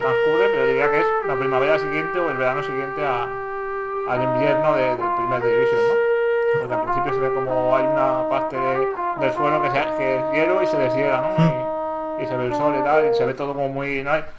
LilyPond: \new Staff \with { instrumentName = "trombone" } { \time 4/4 \tempo 4 = 144 ais'2 a'4 g'4~ | g'1~ | g'2 dis'2 | f'4 ais'2. |
dis'8 f'8 g'4 dis'2~ | dis'8 f'8 g'8 f'8 dis'8 f'4 dis'8~ | dis'1~ | dis'2 d'4 ais4 | }